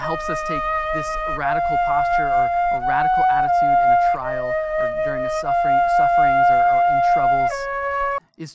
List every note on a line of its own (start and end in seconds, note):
0.00 1.40 D#5
1.41 2.79 F5
2.79 3.46 F#5
3.46 4.16 F5
4.21 5.43 D#5
5.43 7.50 F5
7.50 8.18 C#5